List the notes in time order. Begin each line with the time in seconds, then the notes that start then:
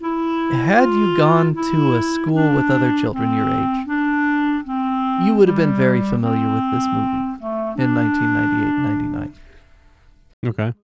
0.00 E4
0.74 F4
1.53 E4
2.32 D4
3.11 C4
3.85 D4
4.64 C4
5.42 G3
6.21 C4
7.39 A3
7.75 D4